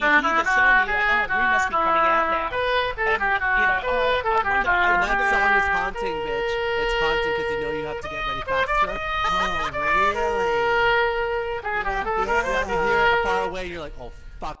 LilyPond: \new Staff \with { instrumentName = "oboe" } { \time 4/4 \tempo 4 = 142 d'8 e'8 fis'4 gis'4 fis'4 | e'2 b'4 a'8 g'8 | fis'4 b'4 a'8 g'8 f'4 | g'2 ais'2~ |
ais'2. dis''4 | c''8 d''8 dis''2 d''4 | ais'2.~ ais'8 gis'8 | g'8 a'8 ais'8 c''8 ais'2 | }